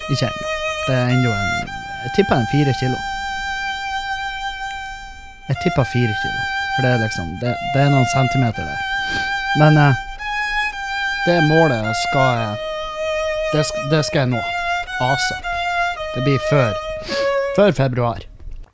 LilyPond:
\new Staff \with { instrumentName = "violin" } { \time 4/4 \tempo 4 = 109 dis''2 f''4 g''4~ | g''1~ | g''2 f''8 g''4.~ | g''4. f''2 g''8~ |
g''2~ g''8 gis''4 g''8~ | g''4. f''4 dis''4.~ | dis''2 f''4 fis''4 | f''4 dis''2 cis''4 | }